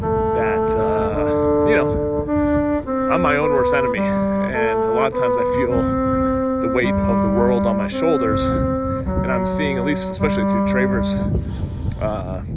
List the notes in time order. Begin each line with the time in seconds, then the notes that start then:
0.00 A3
1.11 D3
2.25 D4
2.85 C4
3.39 B3
3.95 G3
4.52 A3
5.11 B3
5.68 C4
6.81 G3
7.90 C4
9.05 F#3
10.17 G3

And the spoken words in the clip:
that, uh, you know, I'm my own worst enemy. And a lot of times I feel the weight of the world on my shoulders. And I'm seeing, at least especially through Traver's uh,